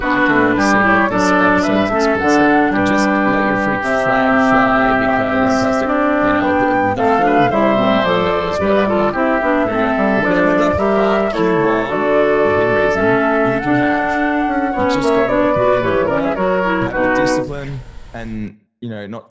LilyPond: <<
  \new Staff \with { instrumentName = "flute" } { \time 4/4 \tempo 4 = 110 b'4. cis''8 d''4 e''4 | fis''4 b'2 e''4~ | e''2~ e''8. d''4 g''16~ | g''8. f''4 e''4 d''4~ d''16~ |
d''8. e''2 d''4 e''16~ | e''8. cis''4 d''2 e''16~ | e''4 fis''2~ fis''8 e''8 | d''4 cis''8 d''16 e''16 cis''4 b'4 | }
  \new Staff \with { instrumentName = "oboe" } { \time 4/4 fis'4 g'4 a'4 b'8 a'8~ | a'4 g'2.~ | g'1~ | g'8. a'8 b'8 c''2 b'16~ |
b'16 a'8 g'4 a'2 ais'16~ | ais'8. a'2.~ a'16~ | a'2. cis''4~ | cis''8 b'4 ais'16 gis'16 ais'4 fis'4 | }
  \new Staff \with { instrumentName = "clarinet" } { \time 4/4 d'4. e'8 d'4. cis'8 | d'2. c'4~ | c'2~ c'8. d'4~ d'16~ | d'8. c'8 d'8 e'8 c'8 a'4 g'16~ |
g'16 f'8 e'8 d'8 c'4 d'4 g'16~ | g'8. e'4 fis'2 cis'16~ | cis'4 d'2 cis'4 | d'8 fis'8 g'8 cis'8 fis'8 e'8 dis'4 | }
  \new Staff \with { instrumentName = "bassoon" } { \time 4/4 b8 a8 g4 fis4 g8 a8 | d4 g2 c4~ | c4.~ c16 c'2 b16~ | b8. a4 g4 f4 g16~ |
g8. c'8 b8 a8 g8 f4 g16~ | g8. a4 d2 a16~ | a4 d'4. cis'8 b8 ais8 | b4 e4 fis4 b,4 | }
>>